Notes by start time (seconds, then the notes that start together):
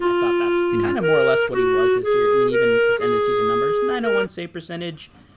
0.00 F4
1.00 A#4
1.51 F#4
2.01 G#4
2.50 A#4
2.98 G#4
4.01 A#4